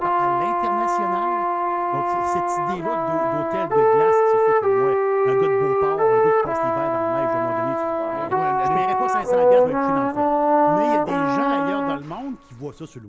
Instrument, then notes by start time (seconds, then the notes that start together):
trombone
0.00 F4
2.78 E4
3.70 A4
4.62 G4
5.98 A4
6.46 E4
8.31 F#4
9.24 B3
9.70 C#4
10.14 D4
11.08 C#4